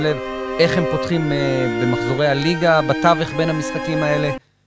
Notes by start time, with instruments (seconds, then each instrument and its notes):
0.00 cello C4, violin C5
0.06 viola G4, violin D#5
1.10 cello D4, viola F4, violin A#4 F5
2.20 viola D#4, cello D#4, violin G5
3.27 cello C4, violin C5 G#5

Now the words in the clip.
לב איך הם פותחים אה, במחזורי הליגה, בתווך בין המשחקים האלה.